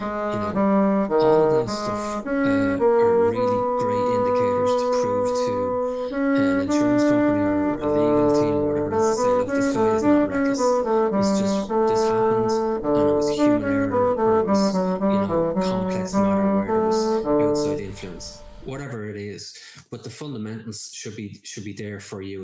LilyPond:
\new Staff \with { instrumentName = "bassoon" } { \time 4/4 \tempo 4 = 108 gis4 g4 dis4 gis4 | cis'4 ais4 b2~ | b2. cis'4 | d'2 d2 |
a8 b8 cis'8 a8 d'8 cis'8 b8 a8 | g4 a2 d4 | d'8 cis'8 b8 a8 g8 fis8 g8 e8 | fis4 g4 a4 d4 | }